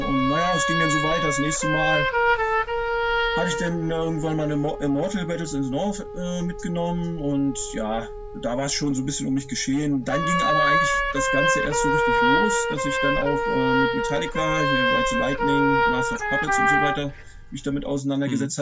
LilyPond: \new Staff \with { instrumentName = "oboe" } { \time 4/4 \tempo 4 = 113 cis''2. c''4 | ais'8 a'8 ais'2 gis'4~ | gis'1~ | gis'1~ |
gis'2. cis''4~ | cis''4 c''4 ais'2 | c''4 ais'2 c''4~ | c''4 ais'4. gis'8 g'4 | }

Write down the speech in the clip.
Und naja, es ging dann so weiter. Das nächste Mal hatte ich dann irgendwann meine Immortal Battles in the North äh, mitgenommen und ja, da war es schon so ein bisschen um mich geschehen. Dann ging aber eigentlich das Ganze erst so richtig los, dass ich dann auch äh, mit Metallica, hier Ride the Lightning, Master of Puppets und so weiter, mich damit auseinandergesetzt mhm.